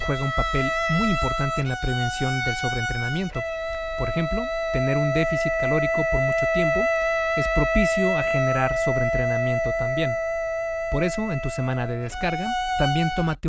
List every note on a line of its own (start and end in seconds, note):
0.00 1.65 E5
1.65 3.31 F#5
3.34 12.09 E5
12.11 13.35 F#5